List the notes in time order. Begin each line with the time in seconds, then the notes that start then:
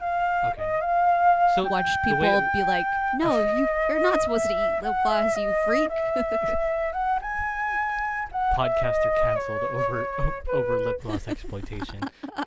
0.00 F5
0.56 D#5
0.80 F5
1.63 G5
3.21 D#5
4.27 E5
4.82 F#5
5.09 E5
5.35 D#5
5.88 E5
6.92 F#5
7.21 G#5
8.31 F#5
8.60 E5
8.83 D#5
9.35 C#5
10.47 B4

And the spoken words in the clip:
Okay. So Watch people it- be like, "No, you you're not supposed to eat lip gloss, you freak." podcaster canceled over over lip gloss exploitation.